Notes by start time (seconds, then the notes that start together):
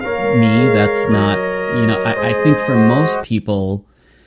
0.00 A#3 A#4 C#5 F5
0.56 G#3
1.10 F#3 D#5
2.15 G#3 G#4 C5
2.72 F#4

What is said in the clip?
me. That's not, you know, I, I think for most people,